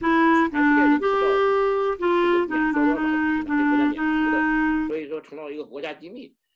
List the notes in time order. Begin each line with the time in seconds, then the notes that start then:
0.01 E4
0.51 D4
0.99 G4
1.98 F4
2.47 D#4
2.72 D4
2.94 D#4
3.46 D4
3.94 D#4